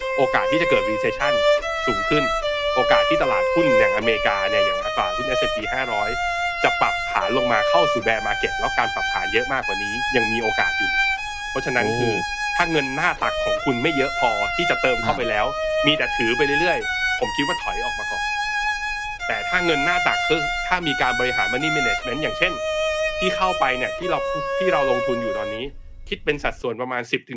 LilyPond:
\new Staff \with { instrumentName = "violin" } { \time 4/4 \tempo 4 = 75 c''4. d''8 e''4 d''4 | c''4 d''4 dis''4 f''4~ | f''4 d''4 g''2 | gis''4 g''4 gis''2~ |
gis''8 dis''8 f''2 dis''4 | gis''4 fis''8 ais''8 gis''2 | f''2 fis''4 f''8 dis''8~ | dis''2 cis''2 | }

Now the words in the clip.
โอกาสที่จะเกิด recession สูงขึ้น โอกาสที่ตลาดหุ้นอย่างอเมริกาเนี่ยอย่างตลาดหุ้น S&P 500 จะปรับฐานลงมาเข้าสู่แบร์มาเก็ตแล้วการปรับฐานเยอะมากกว่านี้ยังมีโอกาสอยู่ เพราะฉะนั้นโอ้คือถ้าเงินหน้าตักของคุณไม่เยอะพอที่จะเติมเข้าไปแล้วมีแต่ถือไปเรื่อยๆ ผมคิดว่าถอยออกมาก่อน แต่ถ้าเงินหน้าตักคือถ้ามีการบริหาร money management อย่างเช่น ที่เข้าไปเนี่ยที่เราที่เราลงทุนอยู่ตอนนี้คิดเป็นสัดส่วนประมาณ